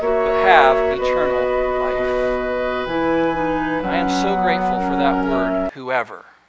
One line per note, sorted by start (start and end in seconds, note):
0.00 0.95 A#3
0.00 2.88 F#4
0.00 0.96 C#5
0.00 0.96 E5
0.97 1.94 B3
0.97 4.76 B4
0.97 2.86 D#5
1.94 2.86 B2
2.86 3.81 E3
2.86 3.34 E4
2.86 3.81 G#5
3.34 3.81 D#4
3.81 5.69 F#3
3.81 4.31 C#4
3.81 5.24 F#5
4.32 4.78 B3
4.76 5.69 C#4
4.76 5.69 A#4
5.27 5.69 E5